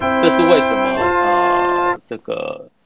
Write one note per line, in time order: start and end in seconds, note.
0.00 0.99 C4
0.00 0.95 E4
0.00 1.96 C5
0.00 0.96 G5
0.96 1.96 F4
0.96 1.95 A5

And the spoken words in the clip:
这是为什么？呃，这个